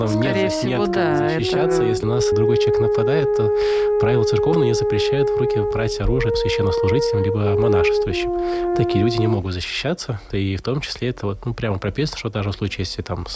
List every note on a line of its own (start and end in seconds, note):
0.00 0.67 D#4
0.69 1.35 F4
1.35 2.00 F#4
2.00 6.05 G#4
6.06 7.40 A#4
7.40 8.08 G#4
8.08 9.43 F4